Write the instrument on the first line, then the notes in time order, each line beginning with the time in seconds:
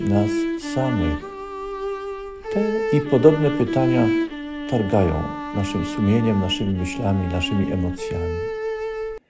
viola
0.00 E4
0.62 D4
1.20 G4
2.44 A4
3.05 D4
3.67 E4
4.29 D4
6.74 C#4
7.97 A4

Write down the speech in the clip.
nas samych? Te i podobne pytania targają naszym sumieniem, naszymi myślami, naszymi emocjami.